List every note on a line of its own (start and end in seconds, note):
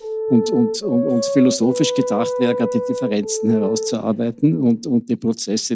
0.00 0.80 A4
0.81 1.59 C#5
1.59 3.19 B4
3.21 4.01 A4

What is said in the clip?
Und, und, und, und philosophisch gedacht wäre gerade die Differenzen herauszuarbeiten und, und die Prozesse,